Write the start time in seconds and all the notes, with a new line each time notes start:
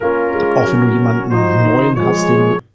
0.00 A#3 C#4 F4 A#4
0.32 G#3
0.65 F#3 F#4
1.29 F3 D#4 C5
1.61 D#3
1.95 F3 G#3 G#4 C#5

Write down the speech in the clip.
Auch wenn du jemanden neuen hast, den du